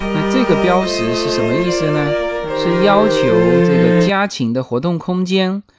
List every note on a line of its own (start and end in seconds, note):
0.00 0.81 G3
0.00 0.79 G4
0.00 0.80 A#4
0.00 1.63 D#5
0.80 1.64 A3
0.80 2.45 F4
0.80 2.05 C5
1.64 2.43 A#3
1.64 2.47 D5
2.07 3.29 A#4
2.43 3.26 D#3
2.43 3.29 G4
2.43 4.09 C5
3.29 4.09 F3
3.29 3.70 F4
3.29 4.09 A4
3.71 4.09 D#4